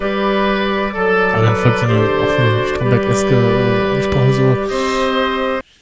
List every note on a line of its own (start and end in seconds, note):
0.00 0.94 G3
0.00 0.92 G4
0.00 0.93 B4
0.00 4.67 D5
0.93 1.89 F#3
0.93 1.40 A4
0.93 1.87 A4
1.44 1.87 B4
1.87 2.82 D3
1.87 2.34 G4
1.87 2.79 C5
2.35 2.81 F#4
2.79 4.70 G3
2.79 5.61 G4
2.79 4.66 B4
4.67 5.61 C4
4.67 5.61 C5
4.67 5.61 D#5